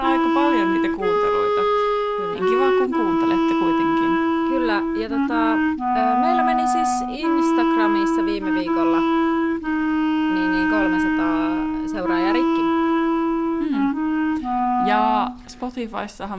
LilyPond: \new Staff \with { instrumentName = "clarinet" } { \time 4/4 \tempo 4 = 125 e'2 gis'2~ | gis'4 fis'4 e'2~ | e'2~ e'8 cis'8 dis'4 | b2. e'4~ |
e'4. dis'8 e'2 | dis'1~ | dis'4 e'2.~ | e'8 cis'8 dis'4 b2 | }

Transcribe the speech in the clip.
aika paljon niitä kuunteluita. Kyllä. Niin kiva, kun kuuntelette kuitenkin. Kyllä, ja tota, meillä meni siis Instagramissa viime viikolla niin, niin 300 seuraajaa rikki. Hmm. Ja Spotifyssahan